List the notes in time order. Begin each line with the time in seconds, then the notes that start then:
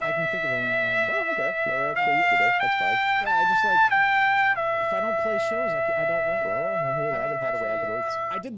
0.01 E5
1.95 F5
2.59 G5
3.25 A5
3.90 G5
4.55 E5